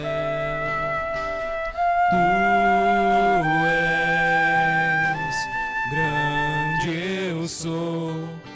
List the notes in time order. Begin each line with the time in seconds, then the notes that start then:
0.02 E5
1.73 F5
3.42 G5
5.13 A5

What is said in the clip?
Tu és grande, eu sou